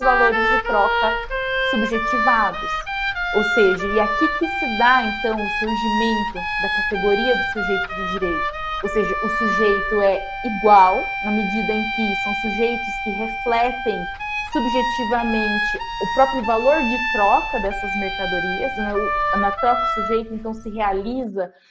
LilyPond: \new Staff \with { instrumentName = "oboe" } { \time 4/4 \tempo 4 = 95 g'8 a'8 ais'4 c''4 d''4 | dis''8 g''8 f''4 d''4 g''4~ | g''8 gis''8 ais''4 gis''4 g''4 | f''8 dis''8 d''8 dis''8 d''2 |
g''1~ | g''2~ g''8 gis''8 ais''4 | gis''4 ais''4 a''2 | g''2 d''4 e''4 | }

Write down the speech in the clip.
valores de troca subjetivados. Ou seja, e aqui que se dá então o surgimento da categoria do sujeito de direito. Ou seja, o sujeito é igual na medida em que são sujeitos que refletem subjetivamente o próprio valor de troca dessas mercadorias, né? na troca o sujeito então se realiza